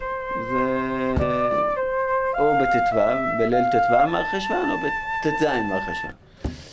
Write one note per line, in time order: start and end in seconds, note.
0.00 1.16 C5
1.18 1.76 D5
1.76 2.33 C5
2.33 2.91 F5
2.91 3.49 E5
3.51 4.06 F5
4.06 6.10 A5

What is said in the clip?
זה או בט"ו, בליל ט"ו מרחשוון, או בט"ז מרחשוון.